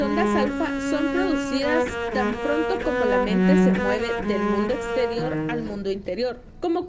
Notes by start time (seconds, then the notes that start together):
0.00 G#3
0.47 C#4
1.62 B3
1.89 A#3
2.12 G#3
2.33 A#3
2.82 B3
3.27 F#3
3.77 B3
3.99 A#3
4.23 G#3
4.70 A#3
5.18 D#3